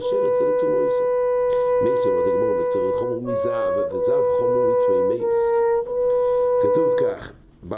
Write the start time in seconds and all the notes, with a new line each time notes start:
0.00 B4
3.24 C#5
3.90 B4
5.19 A#4
5.86 B4